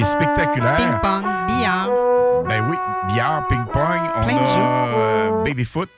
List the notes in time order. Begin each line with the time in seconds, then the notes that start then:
0.00 D4
0.59 E4
1.23 F#4
1.83 B3
2.45 F#4
3.70 E4
4.29 D4
4.90 A3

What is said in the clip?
est spectaculaire. ping-pong, billard. Ben oui, billard, ping-pong, on Plein a euh, baby-foot,